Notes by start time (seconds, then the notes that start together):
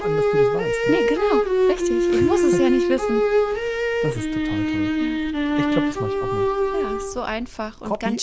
0.00 G#4
0.59 A#4
1.16 G#4
1.46 F#4
1.78 F4
2.97 G#4
3.55 A#4
4.15 D#4
5.33 D4
5.95 G4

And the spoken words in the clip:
an, dass du das weißt. Ne? Nee, genau. Richtig. Ich muss es ja nicht wissen. Das ist total toll. Ja. Ich glaube, das mache ich auch mal. Ja, ist so einfach und Copy ganz